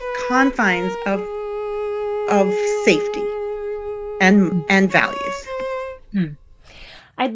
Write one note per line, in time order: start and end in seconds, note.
0.00 0.53 B4
0.57 1.10 A#4
1.10 4.89 G#4
4.89 5.42 C#5
5.45 5.98 C5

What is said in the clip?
confines of of safety and and values. Hmm. I'd